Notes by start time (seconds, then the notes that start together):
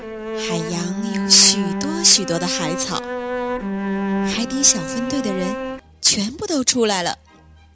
0.00 A3
0.71 G3
2.15 C4
2.89 B3
3.60 G3
4.34 C4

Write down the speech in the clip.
海洋有许多许多的海草。海底小分队的人全部都出来了。